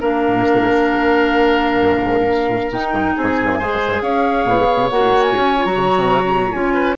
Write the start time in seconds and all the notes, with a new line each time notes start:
0.00 A#3 D4 A#4 F5
2.71 D#4 G5
3.15 C4 G#4 G#5
3.58 G#3 G#4 C5
4.01 C#4 C#5 F5
4.48 B3
4.89 A#3 F#4 F#5
5.22 G#5
5.34 C#4
5.57 F4
5.65 F#3 F#4 A#5
6.51 C#4 F4 G#5
6.74 B4